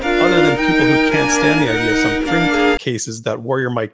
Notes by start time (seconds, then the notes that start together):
0.00 D4 F4 A#4 F5
0.54 D#4 G5
1.11 A#3 D4 G#5
1.66 D#4 F#5
2.23 A#3 D4 F5
2.50 G#4